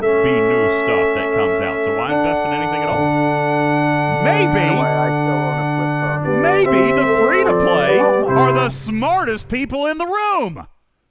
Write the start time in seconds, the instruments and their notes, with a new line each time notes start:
0.00 tuba A3, trombone C#4, horn A4, trumpet E5
2.07 trombone D4, tuba D4, trumpet F#5
2.91 tuba D3
6.22 tuba B3, horn G4, trumpet D5
6.63 tuba C4, trombone C4, trumpet E5
7.04 tuba A3, horn A4
7.46 tuba F3, trumpet D5
7.84 tuba G3, trombone B3, horn G4
8.27 tuba C3, trombone E4, trumpet C5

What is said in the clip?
be new stuff that comes out. So why invest in anything at all? That's Maybe, why I still own a flip phone. maybe the free to play Oh are the smartest people in the room.